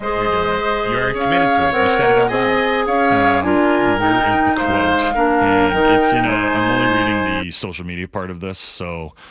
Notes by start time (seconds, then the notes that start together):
0.00 G#3 G#4 C5 D#5
1.14 C#4 C#5 F5
1.71 C4 A#4 F#5
2.00 A#3
2.27 C4 G#4 D#5 G#5
2.86 C#4 C#5 F5
3.41 D4 F4 A#4 G#5
3.97 D#4 G5
4.56 G#3 C5 F5
5.14 A#3 D4 A#4
5.69 D#3 D#4 G5
6.24 G#3 C5 G#5